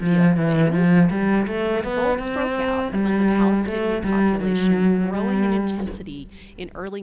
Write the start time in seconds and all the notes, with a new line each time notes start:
0.00 F3
0.36 E3
0.72 F3
1.10 G3
1.47 A3
1.83 B3
2.18 C4
2.92 G3
3.66 A3
4.03 G3
4.39 F#3
5.13 G3